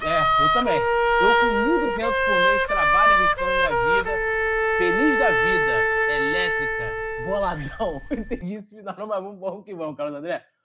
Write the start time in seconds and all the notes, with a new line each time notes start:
0.00 D#5
0.64 A#4
2.02 C5
2.68 D5
3.36 C5
3.69 A#4
4.04 A4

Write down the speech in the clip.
Pô, é, eu também. Eu com 1.200 por mês trabalho arriscando minha vida, feliz da vida, elétrica, boladão. Entendi esse final, mas vamos, vamos que vamos, Carlos André.